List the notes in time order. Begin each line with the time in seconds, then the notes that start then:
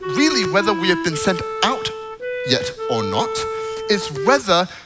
0.01 F#4
0.56 E4
1.08 A4
2.19 B4
2.76 A4
4.13 G4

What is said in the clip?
really whether we have been sent out yet or not, it's whether